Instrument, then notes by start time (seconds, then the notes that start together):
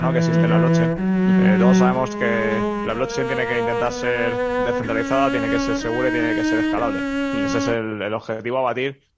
cello
0.00 E3
0.97 F#3
1.93 G#3
2.90 A#3
3.86 B3
4.85 C#4
5.80 D#4
6.80 C#4